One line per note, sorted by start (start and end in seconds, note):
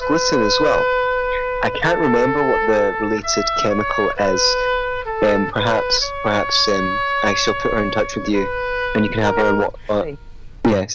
0.00 1.83 B4
1.83 3.21 A4
3.23 3.69 E5
3.69 4.15 C#5
4.16 5.05 B4
5.05 5.51 A4
5.55 6.00 B4
6.00 8.31 C#5
8.33 9.21 B4
9.21 9.68 A#4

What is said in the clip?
gluten as well. I can't remember what the related chemical is. Um, perhaps, perhaps um, I shall put her in touch with you, and you can have her on what. Uh, yeah,